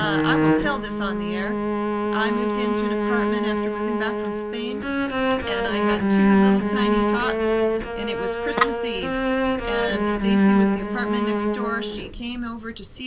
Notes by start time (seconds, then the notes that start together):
0.00 D#3
0.61 G#3
4.82 C#4
5.10 C4
5.40 A#3
5.69 G#3
5.99 G3
6.60 G#3
7.20 A3
7.84 A#3
9.01 C4
9.59 A#3
9.91 G#3
10.19 G3
10.78 G#3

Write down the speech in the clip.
uh, I will tell this on the air. I moved into an apartment after moving back from Spain, and I had two little tiny tots, and it was Christmas Eve and Stacie was the apartment next door. She came over to see